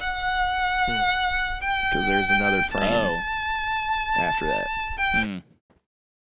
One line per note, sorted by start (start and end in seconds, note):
0.00 1.61 F#5
1.61 2.69 G5
2.71 4.97 A5
4.97 5.24 G5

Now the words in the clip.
Hmm. because there's another frame Oh. After that. Hmm.